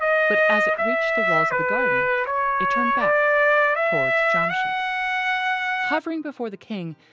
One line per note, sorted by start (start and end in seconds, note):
0.00 0.75 D#5
0.77 1.50 E5
1.50 2.25 B4
2.26 3.00 C#5
3.00 3.75 D5
3.75 4.49 E5
4.49 5.98 F#5